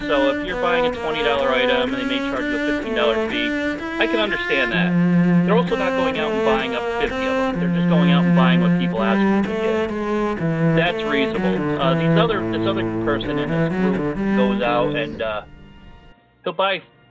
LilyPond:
\new Staff \with { instrumentName = "cello" } { \time 4/4 \tempo 4 = 127 d'4 b4 ais4 b4 | cis'4 d'4 a4 d'4 | e'4 f'4 f2 | c'4 a4 ais4 c'4 |
f2. g4 | a4 gis4 e4 a4 | fis8 d8 e4 a,2 | d8 e8 fis8 d8 g4 d4 | }